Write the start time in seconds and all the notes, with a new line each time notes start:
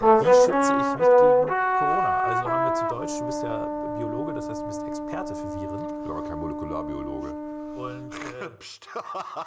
0.01 A3
0.24 B3
0.49 C#4
0.98 B3
1.48 F#4
2.45 E4
2.94 D4